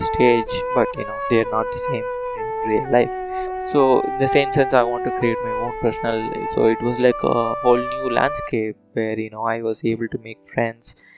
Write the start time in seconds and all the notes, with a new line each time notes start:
0.00 A4
0.46 B4
0.95 C#5
1.42 B4
2.36 A4
2.84 F#4
3.78 G4
4.75 F#4
5.21 B4
5.66 A4
7.08 D5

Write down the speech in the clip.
stage but you know they're not the same in real life so in the same sense i want to create my own personal so it was like a whole new landscape where you know i was able to make friends